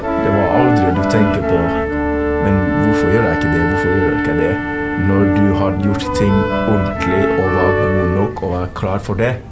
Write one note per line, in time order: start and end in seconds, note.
0.00 0.46 C#4
0.00 0.49 E4
0.00 0.93 A4
0.00 0.48 E5
0.48 0.93 D4
0.48 0.82 D4
0.48 0.94 F#5
0.82 0.93 C#4
0.93 1.39 G3
0.93 1.38 D4
0.93 1.39 B4
0.93 1.86 E5
1.38 1.87 A3
1.38 1.84 C#4
1.38 6.01 A4
1.85 5.10 D3
1.85 6.93 D4
1.85 6.47 F#5
5.10 5.78 D4
5.78 6.02 C#4
6.01 6.26 B3
6.01 6.93 B4
6.26 6.48 A3
6.47 6.94 G3
6.47 7.39 E5
6.95 7.38 A3
6.95 7.42 C#4
6.95 8.33 A4
7.38 8.30 D3
7.38 8.35 F#4
7.38 8.32 D5